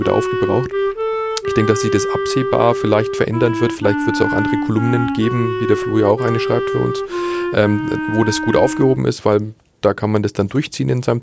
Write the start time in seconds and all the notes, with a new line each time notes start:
0.00 F#4
0.70 G4
0.94 A4
1.42 G4
3.29 E4
3.79 D4
4.72 C#4
5.19 F#4
6.14 G4
7.09 F4
7.57 D#4